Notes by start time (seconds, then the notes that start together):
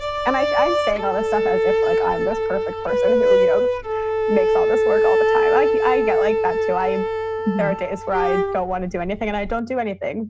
0.00 D5
0.97 A4
2.87 B4
3.82 A4
8.10 G4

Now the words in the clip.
and I, I'm saying all this stuff as if like I'm this perfect person who, you know, makes all this work all the time. I, I get like that too. I, there are days where I don't want to do anything and I don't do anything,